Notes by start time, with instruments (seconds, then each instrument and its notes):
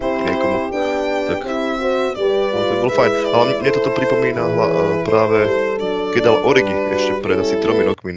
0.00 tuba C4, horn E4 G4, violin C5
0.71 tuba B3, horn D4, violin G5
1.43 tuba C4, horn E4, violin E5
1.78 horn F#4 C5
2.14 tuba G3, horn G4 B4, violin D5
2.52 horn F4
2.88 tuba G#3, horn E4, violin E5
3.24 violin D5
3.60 tuba A3, horn A4, violin C5
4.32 tuba E3, horn G#4, violin B4
5.05 tuba A3, horn A4, violin C5
5.43 tuba G3
5.77 tuba F#3, horn D4, violin D5
6.49 tuba G3, horn G4, violin B4
6.85 horn F#4
7.23 horn C#4 E4, violin A4
7.60 horn B3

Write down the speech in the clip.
k niekomu, tak no, to by bolo fajn. Ale mne toto pripomína hla, práve keď dal Origi ešte pred asi tromi rokmi